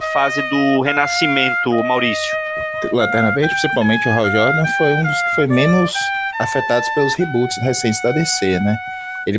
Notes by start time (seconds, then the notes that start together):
0.00 D#5
0.85 F5
1.71 D#5
2.99 F5
3.41 G5
3.79 G#5
4.23 F5
4.63 G5
5.04 F5
5.49 D5
5.94 G5
6.33 A5
7.19 F#5